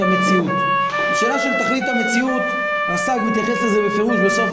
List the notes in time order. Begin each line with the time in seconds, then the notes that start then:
0.01 D5
0.46 C#5
0.91 D5
1.32 E5
1.80 F#5
2.26 D5
3.15 C#5
4.08 D5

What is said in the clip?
המציאות. בשאלה של תכלית המציאות, רס"ג מתייחס לזה בפירוש בסוף